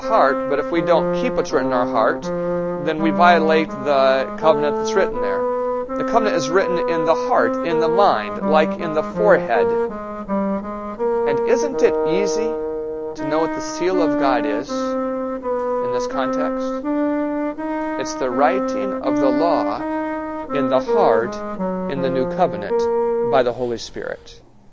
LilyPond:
\new Staff \with { instrumentName = "bassoon" } { \time 4/4 \tempo 4 = 82 c'4 f4 c4 f4 | g4 gis4 a4 b4 | c'4 b4 c'8 ais8 gis8 g8 | gis8 f8 ais8 gis8 g8 gis8 ais4 |
dis2 dis'4 d'4 | c'4 b4 c'4 d'4 | dis'4 c'4 d'4 dis'4 | c'8 ais8 gis8 fis8 f4 ais4 | }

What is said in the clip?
heart, but if we don't keep what's written in our heart, then we violate the covenant that's written there. The covenant is written in the heart, in the mind, like in the forehead. And isn't it easy to know what the seal of God is in this context? It's the writing of the law in the heart in the new covenant by the Holy Spirit.